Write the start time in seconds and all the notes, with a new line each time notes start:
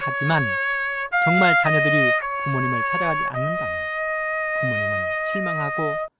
0.00 C#5
1.11 F5
1.64 D#5
2.21 C#5
3.33 D#5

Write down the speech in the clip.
하지만 정말 자녀들이 부모님을 찾아가지 않는다면 부모님은 실망하고